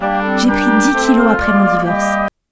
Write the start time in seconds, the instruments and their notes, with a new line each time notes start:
0.00 bassoon G3, clarinet A#3, oboe D4, flute G4
0.21 clarinet C4, flute A4
0.46 clarinet D4, oboe G4, flute A#4
0.91 bassoon A3, clarinet C4, flute C5
1.16 oboe F4
1.37 bassoon G#3, clarinet A#3, flute D5
1.84 bassoon G3, oboe G4, flute D#5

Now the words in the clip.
J'ai pris 10 kilos après mon divorce.